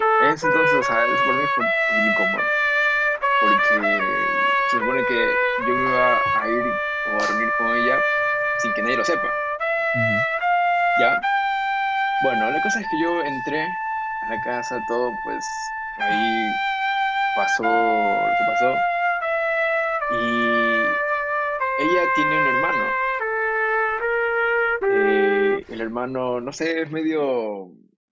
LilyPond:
\new Staff \with { instrumentName = "trumpet" } { \time 4/4 \tempo 4 = 75 a'8 b'8 cis''4 e''4 d''4 | cis''8 d''16 e''16 cis''4 b'4 cis''4 | d''1 | e''4 f''4 g''2 |
a''1 | g''2 f''2 | e''4 d''2 c''4~ | c''4 a'4 ais'4 g'4 | }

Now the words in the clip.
en ese entonces, o sea, eso para mí fue un poquito incómodo. Porque se supone que yo me iba a ir o a reunir con ella sin que nadie lo sepa, Ujú. ¿ya? Bueno, la cosa es que yo entré a la casa, todo, pues ahí pasó lo que pasó. Y ella tiene un hermano. Eh, el hermano, no sé, es medio,